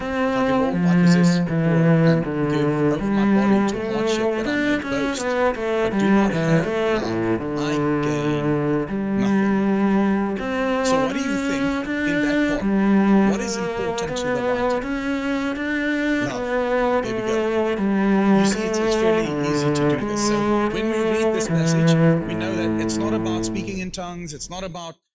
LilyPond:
\new Staff \with { instrumentName = "cello" } { \time 4/4 \tempo 4 = 81 c'4 f4 e4 d4 | g4 a4 d'8 cis'8 b8 a8 | g8 e8 a8 a,8 d2 | g2 c'4 cis'4 |
d'4 g4 ais4 b4 | cis'4 d'4 b4 a4 | g4 a4 d4 gis4 | a4 e4 a,2 | }